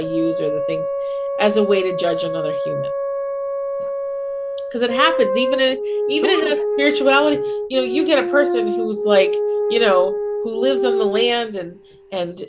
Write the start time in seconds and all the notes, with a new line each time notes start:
0.00 C#5
4.87 C5
5.69 G#4
7.73 F#4
8.12 F4
8.92 G#4
10.51 G4